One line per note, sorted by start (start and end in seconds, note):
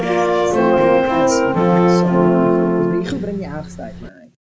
0.00 0.50 A#3
0.00 0.51 A#3
0.00 1.03 F4
0.00 0.53 D5
0.52 0.77 A3
0.52 2.04 C4
0.52 1.28 C5
0.79 1.04 A#3
1.04 1.54 C4
1.04 1.53 E4
1.28 1.53 A#4
1.53 3.06 F3
1.53 2.03 F4
1.53 2.04 A4
2.03 3.09 A3
2.03 3.04 C4
2.03 3.05 F4